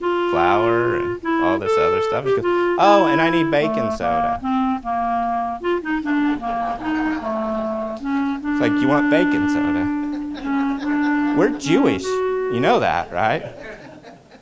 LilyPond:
\new Staff \with { instrumentName = "clarinet" } { \time 4/4 \tempo 4 = 150 f'2. e'4 | a'4. g'8 f'4 e'4~ | e'4 a4 ais4 c'4 | ais2 f'8 dis'8 d'4 |
ais4 dis'4 a2 | cis'4 d'2.~ | d'2 cis'4 d'4~ | d'4 cis'4 fis'2 | }